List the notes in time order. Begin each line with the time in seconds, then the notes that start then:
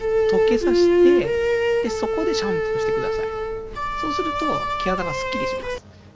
0.00 A4
0.61 F4
1.23 A#4
1.86 A4
3.75 D5
4.98 C5
5.62 B4